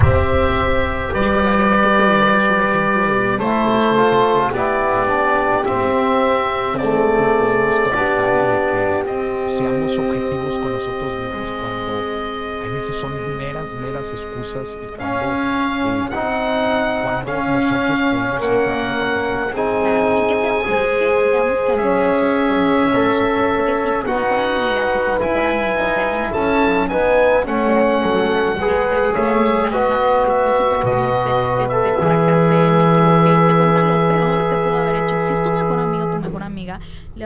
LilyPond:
<<
  \new Staff \with { instrumentName = "oboe" } { \time 4/4 \tempo 4 = 53 e''4 d''2 c''4 | d''4 e''4 d''2 | dis''1~ | dis''4~ dis''16 f''4 fis''4 f''8.~ |
f''16 fis''4 gis''2 e''8.~ | e''4~ e''16 fis''4 gis''4 a''8 gis''16~ | gis''16 fis''4. e''8 dis''8 e''8 dis''8. | e''1 | }
  \new Staff \with { instrumentName = "horn" } { \time 4/4 c''4 b'2 a'4 | g'2 gis'4 g'4~ | g'2 gis'2~ | gis'1~ |
gis'16 ais'4 gis'4 c''4 cis''8.~ | cis''4~ cis''16 b'2 a'8 b'16~ | b'16 cis''8 a'8 b'8 cis''8 b'4.~ b'16~ | b'1 | }
  \new Staff \with { instrumentName = "trombone" } { \time 4/4 g'2. e'8 f'8 | e'8 d'8 c'4 a4 d'4 | c'1~ | c'4~ c'16 cis'4 dis'4 cis'8.~ |
cis'4~ cis'16 dis'4 gis'4.~ gis'16~ | gis'16 a'4 fis'4 e'4. dis'16~ | dis'16 cis'4 gis'4 fis'4.~ fis'16 | a'16 gis'2.~ gis'8. | }
  \new Staff \with { instrumentName = "double bass" } { \time 4/4 c'4 g2 a4 | b4 c'2 b4 | c'2 gis2~ | gis4~ gis16 cis'4 c'4 cis'8.~ |
cis'16 ais4 c'4 gis4 cis'8.~ | cis'4~ cis'16 dis'4 e'8 dis'8 cis'8 b16~ | b16 a8 fis8 gis8 a8 b4 b,8.~ | b,16 e2.~ e8. | }
>>